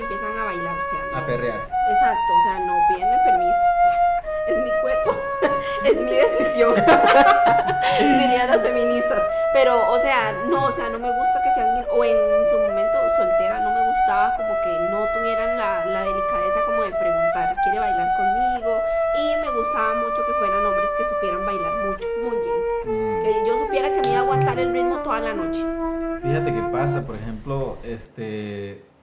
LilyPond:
\new Staff \with { instrumentName = "flute" } { \time 4/4 \tempo 4 = 71 cis''2 fis''8 ais''8 gis''8 fis''8 | f''4 dis''4 cis''4 dis''4 | f''4 fis''4 dis''4 e''4 | cis''4 fis''4 d''4 e''4 |
fis''4 e''2 d''4 | e''8 fis''16 g''16 fis''4 e''4 d''4~ | d''2 ais'4 a'4 | g'4 f'8 d'8 e'4 f'4 | }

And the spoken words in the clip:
empiezan a bailar. O sea, no. A perrear. Exacto, o sea, no, pídenme permiso. O sea, es mi cuerpo, es mi decisión, dirían las feministas. Pero, o sea, no, o sea, no me gusta que sean, o en su momento soltera, no me gustaba como que no tuvieran la, la delicadeza como de preguntar, ¿quiere bailar conmigo? Y me gustaba mucho que fueran hombres que supieran bailar mucho, muy bien. Mm. Que yo supiera que me iba a aguantar el ritmo toda la noche. Fíjate que pasa, por ejemplo, este,